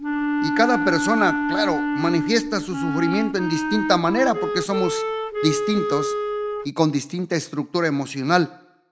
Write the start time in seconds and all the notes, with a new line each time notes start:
0.00 D4
2.68 C#4
3.34 D#4
4.01 E4
4.31 G#4
4.69 A4
5.32 G#4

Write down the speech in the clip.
Y cada persona, claro, manifiesta su sufrimiento en distinta manera porque somos distintos y con distinta estructura emocional,